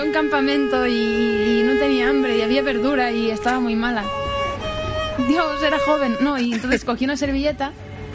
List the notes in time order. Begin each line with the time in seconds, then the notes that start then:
0.00 G#4
4.01 C#5
4.61 D#5
5.18 C#5